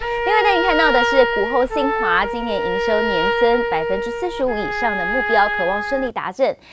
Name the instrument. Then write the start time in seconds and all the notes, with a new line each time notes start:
oboe
0.00 A#4
1.70 A4
2.21 A#4
4.47 G#4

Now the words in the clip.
另外带你看到的是，股后信华今年营收年增百分之四十五以上的。目标渴望顺利达成，